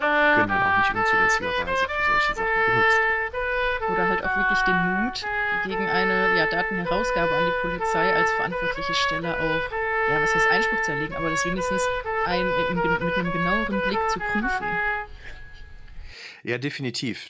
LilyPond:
\new Staff \with { instrumentName = "oboe" } { \time 4/4 \tempo 4 = 127 d'4 g'4 a'4 b'8 c''8 | d''4 a'2 b'4 | a'4 fis'2 gis'4 | a'2~ a'8 b'4.~ |
b'8 a'4. b'8 cis''4 b'8~ | b'8 a'2. cis''8~ | cis''8 b'4 a'8 b'4 ais'8 b'8 | cis''4 b'8 a'8 gis'8 fis'8 gis'4 | }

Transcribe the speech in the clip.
die können dann auch nicht unzulässigerweise für solche Sachen genutzt werden. Oder halt auch wirklich den Mut, gegen eine ja, Datenherausgabe an die Polizei als verantwortliche Stelle auch, ja, was heißt Einspruch zu erlegen, aber das wenigstens ein, mit einem genaueren Blick zu prüfen. Ja, definitiv.